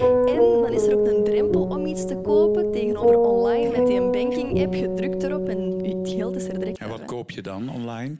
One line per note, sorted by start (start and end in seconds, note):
0.00 0.36 B3
0.36 0.73 A#3
0.74 1.49 G#3
1.51 2.25 F#3
2.25 3.00 G#3
3.01 3.74 A#3
3.74 4.49 B3
4.52 6.76 F#3